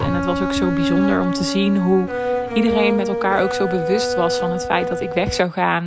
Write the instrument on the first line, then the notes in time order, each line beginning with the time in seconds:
double bass
0.00 C#4
2.07 B3
2.48 A#3
3.34 B3